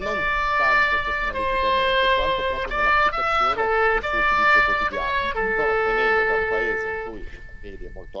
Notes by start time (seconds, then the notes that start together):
0.00 D5
1.33 C5
2.69 D5
3.12 E5
3.56 A4
4.02 D5
4.91 C#5
5.34 A4